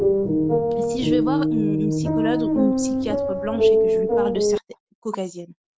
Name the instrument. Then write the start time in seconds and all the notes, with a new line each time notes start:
tuba
0.00 G3
0.25 D#3
0.49 A#3
1.02 D#3
2.05 D#4
2.55 C4
3.09 C#4
3.57 A3
4.09 A#3
4.34 G#3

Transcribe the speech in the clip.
Si je vais voir une, une psychologue ou une psychiatre blanche et que je lui parle de certaines caucasiennes,